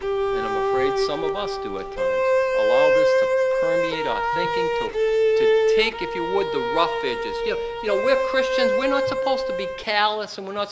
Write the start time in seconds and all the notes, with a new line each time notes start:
0.01 G4
1.96 C5
3.91 A#4
4.93 A4
5.92 A#4
7.87 C5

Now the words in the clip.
and I'm afraid some of us do at times. Allow this to permeate our thinking, to, to take, if you would, the rough edges. You know, you know, we're Christians, we're not supposed to be callous and we're not